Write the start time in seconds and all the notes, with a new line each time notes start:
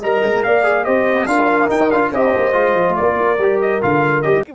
0.00 G3 A#4 D#5 A#5
0.22 G#3
0.43 A#3 D5 F5
0.63 G#4
0.84 C4 G4 C5 D#5
1.26 D4 F4 A#4 F5
1.68 D#4 G5
1.90 D4 F4 F5
2.11 C4 G4 C5 D#5
2.36 A#3
2.52 G#3 F4
2.74 F3
2.95 A#3 A#4 D5
3.37 G3 G4
3.61 D#5
3.81 D3 F4 F5
4.21 G3 G4 D#5